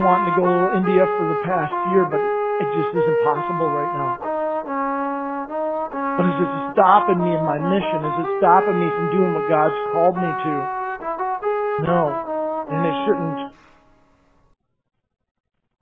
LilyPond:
\new Staff \with { instrumentName = "trombone" } { \time 4/4 \tempo 4 = 142 f'4 fis'4 gis'4. fis'8 | f'4 gis'2 ais'4 | f'2 dis'4 cis'4~ | cis'4 dis'4 cis'2 |
fis'8 f'8 dis'4 cis'8 dis'8 f'8 g'8 | gis'1 | fis'2 e'8 fis'8 gis'4 | fis'8 e'8 dis'4 cis'2 | }